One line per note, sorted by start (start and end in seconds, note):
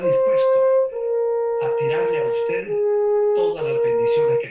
0.00 0.88 C5
0.91 2.66 A#4
2.66 3.54 G#4
3.57 4.44 A#4